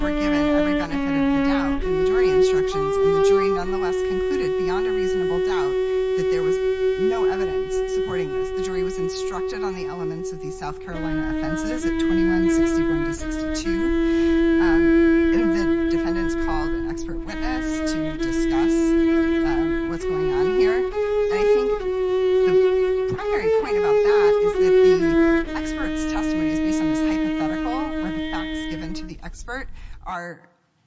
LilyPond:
\new Staff \with { instrumentName = "viola" } { \time 4/4 \tempo 4 = 66 d'4 cis'4 fis'4 g'4 | fis'1~ | fis'1 | dis'4 e'4. dis'8 e'4~ |
e'2. dis'4 | e'2 fis'4 gis'4 | fis'4. gis'16 a'16 gis'4 fis'8 e'8 | dis'1 | }